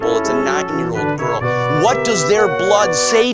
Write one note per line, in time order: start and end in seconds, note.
0.00 0.21 A3
0.00 0.92 C#4
0.00 0.45 E4
0.00 0.93 A4
0.23 0.45 G#3
0.45 0.68 F#3
0.45 1.15 F#4
0.70 0.94 E3
0.93 1.16 D3
0.93 1.18 D4
0.93 1.17 B4
1.16 1.40 C#3
1.16 1.42 E4
1.16 1.41 A#4
1.16 1.39 C#5
1.39 1.87 B2
1.39 1.87 F#4
1.39 1.87 B4
1.39 1.86 D5
1.86 2.33 B3
1.86 2.33 G4
1.86 2.10 A#4
1.86 2.33 E5
2.10 2.33 B4
2.33 2.80 A#3
2.33 3.26 F#4
2.33 2.81 C#5
2.33 2.78 F#5
2.78 3.26 B3
2.78 3.26 B4
2.78 3.25 D5